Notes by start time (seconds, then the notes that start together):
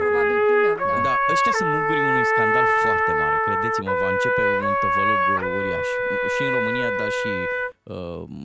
0.00 G#4
0.78 C#5
1.53 A4
3.86 B4
4.61 C#5
5.41 B4